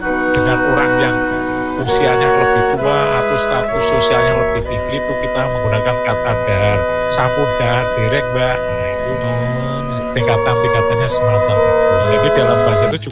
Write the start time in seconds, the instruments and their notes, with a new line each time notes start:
0.00 bassoon B2, clarinet D#4, oboe F#4, flute B4
1.83 bassoon A#3, clarinet F#4, oboe C#5, flute F#5
2.76 bassoon G#3, clarinet G#4, oboe B4, flute E5
3.67 bassoon A#3, clarinet F#4, oboe C#5
4.63 bassoon B3, oboe B4, flute D#5
10.17 bassoon A#3, oboe C#5, flute C#5
11.07 bassoon B3, oboe B4, flute D#5
11.54 bassoon A#3
12.01 bassoon G#3, clarinet G#4, flute E5